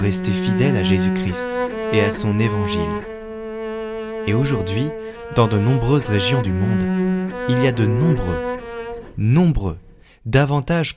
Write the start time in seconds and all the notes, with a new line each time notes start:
0.00 F#3
1.30 B3
1.70 A3
2.16 G#3
3.02 A3
5.13 A#3
6.04 B3
6.44 F#3
7.31 B3
7.73 B2
8.16 B3
8.58 A#3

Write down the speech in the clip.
rester fidèles à Jésus-Christ et à son évangile. Et aujourd'hui, dans de nombreuses régions du monde, il y a de nombreux, nombreux, davantage